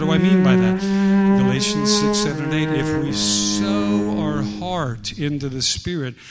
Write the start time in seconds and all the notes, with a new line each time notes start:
0.00 F#3
0.77 G3
1.55 G#3
2.29 D#3
3.07 G#2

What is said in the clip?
do I mean by that? Galatians 6, 7, and 8. If we sow our heart into the Spirit,